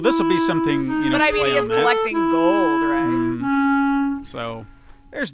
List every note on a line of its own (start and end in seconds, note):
0.00 0.84 E4
0.84 1.26 D#4
1.27 1.67 G#4
1.67 2.09 A4
2.10 3.36 E4
3.37 4.21 C#4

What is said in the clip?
this will be something, you know. but I mean, play he is collecting gold, right? Mhm. So there's